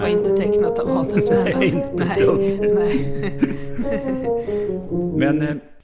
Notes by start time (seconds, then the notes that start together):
0.00 G#3
0.22 G3
0.42 G#3
0.63 A#3
0.85 C4
1.06 G#3
1.26 A#3
1.52 C4
1.73 C#4
1.92 F3
2.15 G3
2.57 G#3
2.97 C#3
3.82 C#4
4.03 C4
4.24 A#3
4.46 G#3
4.66 F#3
4.91 F3
5.10 D#3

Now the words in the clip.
var inte tecknat av adelsmännen. Nej, inte Nej. dugg. Nej. Men eh,